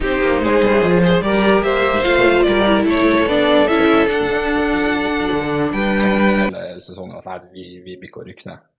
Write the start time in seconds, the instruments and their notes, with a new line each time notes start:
0.00 cello C4, viola D#4, violin G4 C5
0.21 cello A#3
0.41 cello G#3, violin G#4
0.60 cello G3
0.82 cello F3, viola F4
1.02 viola G#4, violin C5
1.21 cello G3, viola G4, violin A#4 D5
1.62 cello A#3, violin C5 E5
2.03 cello A3, viola F4, violin F5
2.42 cello G3, violin A#4 D5
2.66 viola E4
2.85 cello A3, violin A4 C#5
3.26 cello B3, viola D4, violin D5
3.67 cello C#4, viola E4, violin E5
4.06 cello D4, viola D4, violin F#5
5.31 cello D3
5.72 cello G3, violin B4 G5